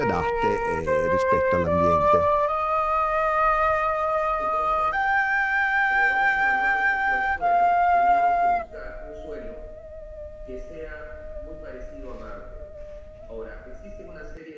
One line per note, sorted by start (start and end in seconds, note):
0.00 0.82 A#4
0.86 1.66 C5
1.66 2.47 D5
2.47 4.91 D#5
4.91 7.38 G5
7.39 8.62 F5
8.62 14.37 D#5